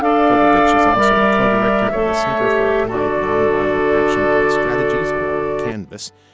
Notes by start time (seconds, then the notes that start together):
0.00 D4 A4 D5 F5
0.95 G3 A#4 E5
1.91 A3 A4 C#5
2.40 G4
2.87 D3 F#4 A4 D5